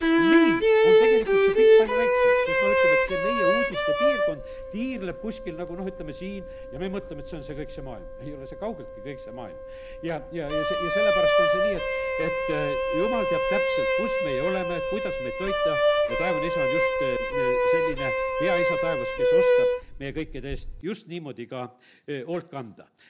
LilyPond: \new Staff \with { instrumentName = "violin" } { \time 4/4 \tempo 4 = 97 e'4 a'4 g'8 a'8 b'4 | c''4 cis''4 d''4 c''4~ | c''1~ | c''1~ |
c''4 d''2 c''4~ | c''1~ | c''4 d''4 c''2 | b'4 c''2 b'4 | }